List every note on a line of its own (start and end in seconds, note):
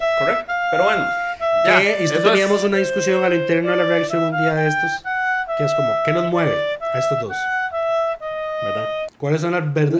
0.00 0.45 E5
0.47 1.38 F5
1.39 1.82 E5
1.82 2.73 D5
2.73 3.63 C5
3.63 4.09 D5
4.09 4.31 E5
4.31 4.54 F5
4.54 4.99 G5
5.03 5.46 F#5
5.46 6.32 E5
6.32 6.78 D5
6.79 7.25 E5
7.28 7.71 F#5
7.71 8.16 E5
8.19 9.08 D#5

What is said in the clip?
Correcto. Pero bueno, ya. que esto eso es- teníamos una discusión a lo interno de la reacción un día de estos, que es como, ¿qué los mueve a estos dos? ¿Verdad? ¿Cuáles son las verdes?